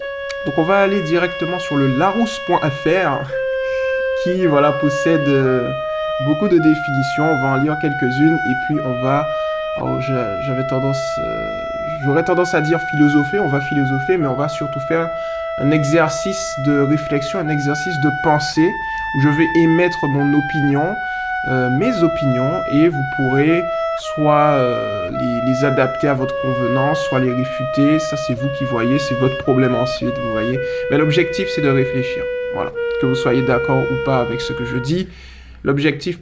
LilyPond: \new Staff \with { instrumentName = "clarinet" } { \time 4/4 \tempo 4 = 55 cis''2. c''4 | cis''4 dis''4 f''4 fis''4 | dis''4 e''2 fis''4~ | fis''4 e''2. |
fis''4 a''4. g''8 fis''4 | e''4 fis''8 e''8 dis''4 e''4 | cis''4 dis''4 cis''4 dis''8 cis''8 | b'2 ais'2 | }